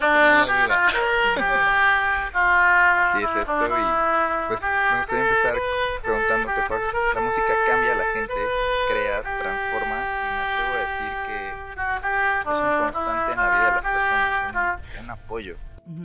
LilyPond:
\new Staff \with { instrumentName = "oboe" } { \time 4/4 \tempo 4 = 130 d'4 g'8 f'8 ais'4 g'4~ | g'4 f'2 e'8 d'8 | e'2 g'4 a'4 | b'4 a'4 g'8 a'8 ais'8 a'8~ |
a'2 b'2 | g'1~ | g'4. fis'8 g'4 d'4 | e'4 f'4 g'4. f'8 | }